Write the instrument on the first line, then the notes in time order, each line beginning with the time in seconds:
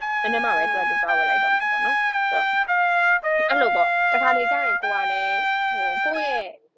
trumpet
0.00 G#5
1.07 G5
1.60 G#5
2.12 G5
2.67 F5
3.23 D#5
3.49 F5
4.81 G5
6.14 G#5